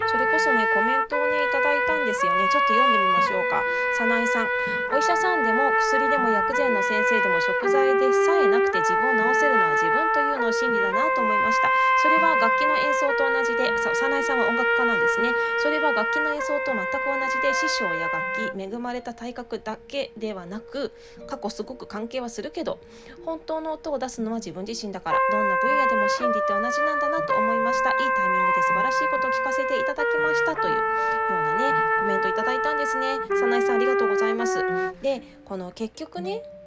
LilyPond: \new Staff \with { instrumentName = "trumpet" } { \time 4/4 \tempo 4 = 55 a'4 b'4 cis''4 b'4~ | b'8 a'4. b'4 g'4 | a'4. ais'8 c''2 | ais'2. c''4~ |
c''4 ais'2.~ | ais'2. c''4 | d''4 c''2~ c''8 ais'8 | a'2~ a'8 g'4 fis'8 | }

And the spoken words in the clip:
それこそねコメントをねいただいたんですよね。ちょっと読んでみましょうか。早苗さん。お医者さんでも薬でも薬膳の先生でも食材でさえなくて自分を治せるのは自分というのを真理だなと思いました。それは楽器の演奏と同じで早苗さんは音楽家なんですね。それは楽器の演奏と全く同じで師匠や楽器恵まれた体格だけではなく過去すごく関係はするけど本当の音を出すのは自分自身だからどんな分野でも真理って同じなんだなと思いました。いいタイミングで素晴らしいことを聞かかせていただきましたというようなねコメントいただいたんですね。早苗さんありがとうございます。でこの結局ね